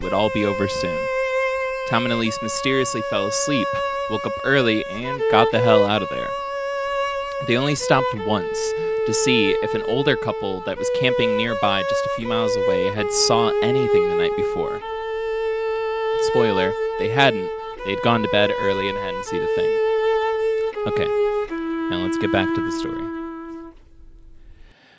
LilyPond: \new Staff \with { instrumentName = "violin" } { \time 4/4 \tempo 4 = 81 c''2. cis''4~ | cis''2~ cis''8. b'16 a'8 b'8 | cis''2~ cis''8 b'8 a'4~ | a'2~ a'8 b'4 cis''8~ |
cis''8 b'4 gis'2~ gis'8 | a'1 | b'2 a'2 | gis'4 e'2. | }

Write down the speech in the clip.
would all be over soon. Tom and Elise mysteriously fell asleep, woke up early, and got the hell out of there. They only stopped once to see if an older couple that was camping nearby just a few miles away had saw anything the night before. Spoiler, they hadn't. They had gone to bed early and hadn't seen a thing. Okay, now let's get back to the story.